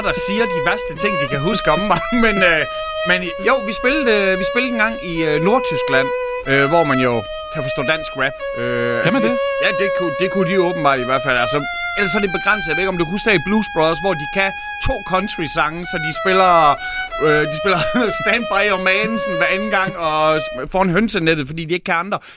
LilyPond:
\new Staff \with { instrumentName = "violin" } { \time 4/4 \tempo 4 = 93 b'4. cis''8 dis''4 e''4 | dis''4 cis''2. | b'2 e''4 dis''4~ | dis''4 cis''2.~ |
cis''4 dis''4 f''4 g''4 | gis''1~ | gis''8 fis''8 e''4 fis''8 e''8 dis''4 | e''8 dis''8 cis''2 dis''4 | }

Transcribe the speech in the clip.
der siger de værste ting, de kan huske om mig. Men, øh, men jo, vi spillede, øh, vi spillede en gang i øh, Nordtyskland, øh, hvor man jo kan forstå dansk rap. Øh, Kan man det? Ja, det kunne, det kunne de åbenbart i hvert fald. Altså, ellers er det begrænset. Jeg ved ikke, om du kunne huske i Blues Brothers, hvor de kan to country-sange, så de spiller, øh, de spiller Stand By Your Man sådan hver anden gang og får en hønsenettet, fordi de ikke kan andre.